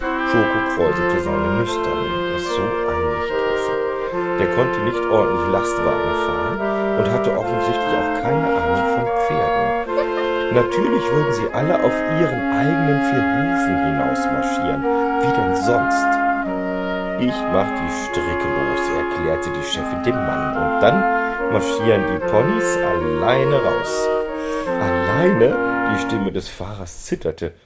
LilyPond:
<<
  \new Staff \with { instrumentName = "flute" } { \time 4/4 \tempo 4 = 73 c''2. d''4 | c''2 d''2 | e''4 f''2. | c''4 cis''4 dis''4 f''4~ |
f''2 fis''4 f''4 | dis''4. cis''2~ cis''8 | dis''4 f''4 cis''4 c''4 | cis''4 dis''8 cis''8 c''4 ais'4 | }
  \new Staff \with { instrumentName = "oboe" } { \time 4/4 g'4 a'8 ais'8 c''4. ais'8~ | ais'4 a'4 ais'2~ | ais'4 c''4 ais'4 cis''4 | c''4 ais'4 gis'2~ |
gis'2 ais'4 f'4 | ais'4 gis'2.~ | gis'8 fis'8 f'4. g'8 a'4 | ais'2 a'4 f'4 | }
  \new Staff \with { instrumentName = "clarinet" } { \time 4/4 e'4 f'2. | g'4 f'2. | g'4 f'8 dis'8 cis'8 c'8 ais4 | f'2 dis'4 cis'4~ |
cis'1~ | cis'4 c'4 f'2 | c'2 cis'8 dis'8 f'4~ | f'4 fis'8 dis'8 c'8 cis'16 dis'16 cis'4 | }
  \new Staff \with { instrumentName = "bassoon" } { \time 4/4 c'4 f8 g8 a8 f8 ais4 | dis4 f4 ais4 a4 | g4 a4 ais2 | a4 ais4 c'4 cis'4~ |
cis'4 c'4 ais4 gis4 | fis4 gis4 cis2 | gis4 a4 ais4 f4 | ais4 dis4 f4 ais,4 | }
>>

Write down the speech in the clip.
Schoko kräuselte seine Nüstern. So ein Nichtwisser. Der konnte nicht ordentlich Lastwagen fahren und hatte offensichtlich auch keine Ahnung von Pferden. Natürlich würden sie alle auf ihren eigenen vier Hufen hinausmarschieren. Wie denn sonst? Ich mach die Stricke los, erklärte die Chefin dem Mann, und dann marschieren die Ponys alleine raus. Alleine? Die Stimme des Fahrers zitterte.